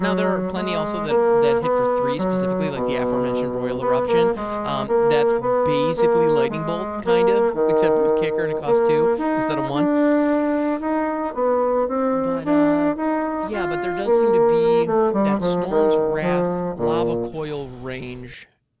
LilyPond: \new Staff \with { instrumentName = "bassoon" } { \time 4/4 \tempo 4 = 111 fis4 gis4 ais4 b4 | fis4 b,2 b8 ais8 | gis4 ais4 b4 ais4 | gis4 ais4 dis2 |
ais4 dis'4 d'2 | dis'4 b4 c'4 d'4 | dis'4 f'4 ais4. a8 | g8 f8 dis4 f4 ais,4 | }